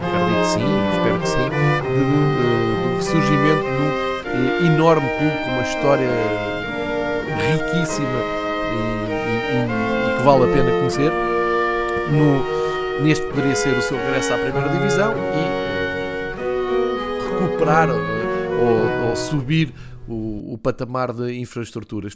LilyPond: <<
  \new Staff \with { instrumentName = "oboe" } { \time 4/4 \tempo 4 = 99 c''4 b'4 c''8 d''8 dis''4~ | dis''4 d''4 dis''4 f''4 | g''2 f''2 | g''8 f''8 dis''2 g''4 |
f''4 dis''4 d''2 | dis''2 f''4 fis''4 | f''4 fis''2 dis''4~ | dis''4 cis''4. b'4. | }
  \new Staff \with { instrumentName = "viola" } { \time 4/4 gis'4 g'4. b'8 c''4~ | c''4 b'4 c''4 ais'4~ | ais'4 c''2 ais'4~ | ais'4 c''2 ais'4 |
c''4 a'4 ais'2~ | ais'2 b'4 ais'4 | gis'4 ais'2 fis'4 | gis'2 fis'2 | }
  \new Staff \with { instrumentName = "horn" } { \time 4/4 f'8 dis'8 d'4 dis'8 f'8 g'4~ | g'2. f'4 | dis'2. d'4 | dis'2.~ dis'8 d'8 |
c'4 f'2. | fis'2 gis'4 cis'4~ | cis'2. b4~ | b2 ais4 dis'4 | }
  \new Staff \with { instrumentName = "double bass" } { \time 4/4 f4 g8 f8 dis8 d8 c8 d8 | dis8 f8 g4 c'4 d'4 | dis'8 d'8 c'8 ais8 gis4 ais4 | dis4 gis2 dis'4 |
a4 f4 ais2 | dis2 gis4 cis'4 | cis4 fis2 b8 ais8 | gis8 fis8 e4 fis4 b,4 | }
>>